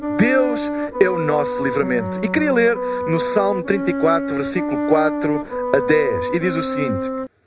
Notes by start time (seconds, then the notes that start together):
0.00 D4
0.92 B3
1.80 F#3
2.72 B3
3.62 C#4
4.53 D4
5.48 B3
6.39 C4